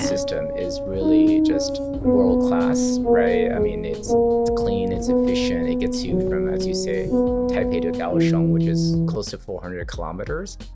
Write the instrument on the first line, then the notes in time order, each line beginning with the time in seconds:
tuba
0.00 C#4
1.01 D#4
1.49 C#4
2.04 B3
3.05 A#3
3.55 G#3
4.08 A#3
5.06 B3
6.11 F#3
7.10 B3
8.11 E3